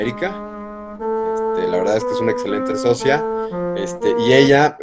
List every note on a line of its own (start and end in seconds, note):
0.00 0.98 G#3
0.98 1.97 A3
1.97 2.46 B3
2.46 2.96 C4
2.98 3.48 A3
3.50 3.99 F3
3.99 4.49 A#3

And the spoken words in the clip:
Erika. Este, la verdad es que es una excelente socia este, y ella,